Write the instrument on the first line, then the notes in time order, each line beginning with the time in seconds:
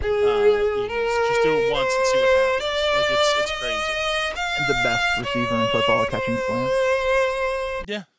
violin
0.02 G#4
0.88 A#4
1.74 C5
2.60 D5
3.46 D#5
4.35 F5
5.23 C#5
6.09 C5